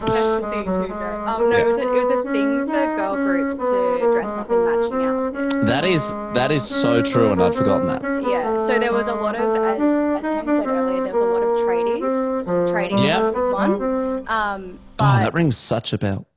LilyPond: \new Staff \with { instrumentName = "bassoon" } { \time 4/4 \tempo 4 = 135 a4 gis8 fis8 gis4 ais4 | b4 cis'4 dis'4 cis'4 | b4 ais8 gis8 ais4 c'4 | cis'4 gis2 cis'4 |
c'8 ais8 c'4 cis'8 b8 a4 | gis4 a4 d'4 dis'8 d'8 | c'4 ais2 c'4 | f4 g8 a8 b8 g8 c'4 | }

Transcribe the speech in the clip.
nice to see you too, Joe. Um, no, Yeah. it was a, it was a thing for girl groups to dress up in matching outfits. That is that is so true, and I'd forgotten that. yeah, so there was a lot of as as Hen said earlier, there was a lot of tradies. Tradies Yep. was a big one. Um, Oh, that rings such a bell.